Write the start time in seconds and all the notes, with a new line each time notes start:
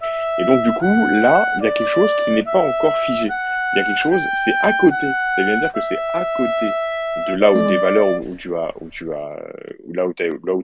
0.00 E5
0.80 F#5
1.60 D5
2.45 E5
3.27 F#5
4.09 G5
4.89 F#5
5.73 E5
7.39 D5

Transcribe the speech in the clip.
Et donc, du coup, là, il y a quelque chose qui n'est pas encore figé. Il y a quelque chose, c'est à côté. Ça veut dire que c'est à côté de là où des Mm. valeurs où, où tu as, où tu as, euh, où là où tu là où